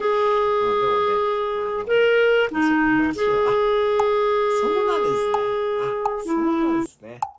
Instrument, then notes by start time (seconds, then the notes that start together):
clarinet
0.00 G#4
1.87 A#4
2.51 D#4
3.14 G#4
6.25 E4